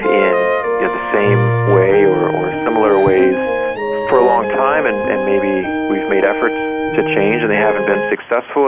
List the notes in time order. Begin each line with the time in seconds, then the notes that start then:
0.00 A3 F4 C5 F5
0.32 D#5
0.62 A#3 A#4 D5
1.24 A#2
1.87 D#3 D#4 G5
2.51 D#4
2.81 D4
3.15 C4 C5
3.31 G#5
3.45 A#3
3.74 G#3 C#5 A#5
4.10 G3
4.39 G#3 C5 G#5
4.71 A#3
5.03 C4
5.29 C#4
5.62 D#4 A#4 G5
6.88 D#3
7.50 G#3 C5 G#5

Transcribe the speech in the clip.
in you know, the same way or, or similar ways for a long time, and, and maybe we've made efforts to change and they haven't been successful,